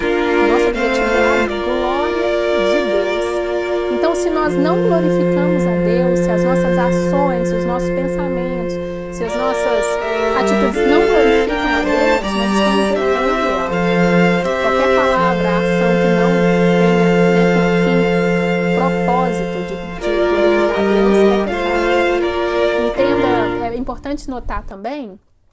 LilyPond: <<
  \new Staff \with { instrumentName = "violin" } { \time 4/4 \tempo 4 = 81 ais'4 f''4 d''2~ | d''2 c''2~ | c''1~ | c''8 d''4 e''4 f''4 g''8 |
a''8 ais''4 e''4 f''4 e''8~ | e''8 f''2.~ f''8~ | f''2. d''4 | dis''4 f''4 d''4 ais'4 | }
  \new Staff \with { instrumentName = "violin" } { \time 4/4 f'4 c''4 ais'2~ | ais'2 a'2~ | a'1~ | a'8 ais'2 a'4 ais'8 |
c''8 d''4 c''2~ c''8~ | c''1~ | c''2. ais'4~ | ais'4 c''4 ais'4 f'4 | }
  \new Staff \with { instrumentName = "viola" } { \time 4/4 d'4 c'8 f'2~ f'8~ | f'1~ | f'1~ | f'4. g'4 f'8 e'8 d'8~ |
d'8 g'2 a'4 g'8~ | g'8 a'2.~ a'8~ | a'2. f'4 | g'4 f'2 d'4 | }
  \new Staff \with { instrumentName = "cello" } { \time 4/4 ais4 a4 ais2~ | ais2 f2~ | f1~ | f8 ais4 a8 g8 d'8 c'8 ais8 |
a8 g4 c'4 f4 c'8~ | c'8 f2.~ f8~ | f2. ais8 gis8 | g4 a4 ais4 ais,4 | }
>>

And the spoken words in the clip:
O nosso objetivo é a glória de Deus então, se nós não glorificamos a Deus, se as nossas ações, se os nossos pensamentos, se as nossas atitudes não glorificam a Deus, nós estamos errando o alvo. Qualquer palavra, ação que não tenha né, por fim o propósito de, de glorificar a Deus é pecado. Entenda, é importante notar também